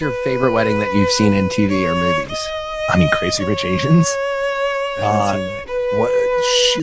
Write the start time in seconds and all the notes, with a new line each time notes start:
0.00 B4
1.69 C#5
2.28 D#5
3.39 C#5
5.67 B4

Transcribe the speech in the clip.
your favorite wedding that you've seen in TV or movies? I mean, crazy rich Asians. I haven't Uh, seen that. What she